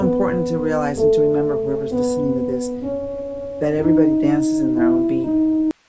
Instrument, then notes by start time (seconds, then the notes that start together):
tuba
0.00 B3
0.96 A3
1.90 B3
2.81 C#4
3.81 D#4
4.76 E4
5.23 D#4